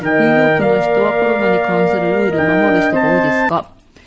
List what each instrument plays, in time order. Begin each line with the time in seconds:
0.00 tuba D#3, trombone A#4, horn D#5, trumpet G5
0.58 tuba A#3, horn D5, trumpet F5
2.31 horn D#5, trumpet G5
2.37 tuba D#4
2.64 tuba D4
2.92 tuba C4, trombone C5, trumpet A5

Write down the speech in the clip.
ニューヨークの人はコロナに関するルール守る人が多いですが、